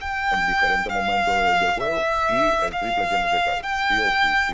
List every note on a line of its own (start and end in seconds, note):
0.00 0.89 G5
0.89 1.79 F5
1.79 2.70 E5
2.71 3.62 F5
3.62 4.52 G5